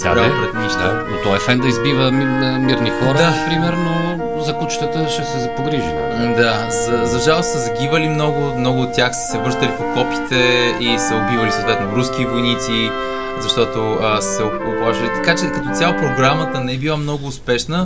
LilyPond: <<
  \new Staff \with { instrumentName = "flute" } { \time 4/4 \tempo 4 = 115 cis''4 dis''2 cis''4 | gis''2 g''4 gis''4 | f''1~ | f''1~ |
f''2.~ f''8. a''16~ | a''8. g''4 f''4 e''4~ e''16~ | e''2. d''4 | c''2 b'4 c''4 | }
  \new Staff \with { instrumentName = "oboe" } { \time 4/4 ais'4 fis'4 b'4 ais'4 | gis'4 ais'2 c''4 | ais'1~ | ais'1~ |
ais'4.~ ais'16 c''4 ais'4 c''16~ | c''8. d''2 c''4~ c''16~ | c''2. b'4 | a'2 g'2 | }
  \new Staff \with { instrumentName = "clarinet" } { \time 4/4 fis'4 dis'4 gis'4 f'4 | dis'4 f'4 dis'2 | d'1~ | d'1~ |
d'4.~ d'16 c'4 d'4 f'16~ | f'16 e'8 d'4 g'2~ g'16~ | g'2.~ g'8. f'16 | e'4 d'2 c'4 | }
  \new Staff \with { instrumentName = "bassoon" } { \time 4/4 fis4 b8 ais8 gis4 ais4 | c'4 d'4 dis'4 gis4 | ais1~ | ais1~ |
ais4.~ ais16 a4 ais4 f'16~ | f'8. b8 g8 a8 b8 c'4~ c'16~ | c'2. g4 | a8 g8 fis4 g4 e4 | }
>>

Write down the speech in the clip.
спрял пред нищо. Да, но той е фен да избива мирни хора, Да. например, но за кучетата ще се погрижи. най Да, за, за жалост са загивали много, много от тях са се връщали в окопите и са убивали съответно руски войници, защото а, се оп- оплашвали. Така че като цяло програмата не е била много успешна.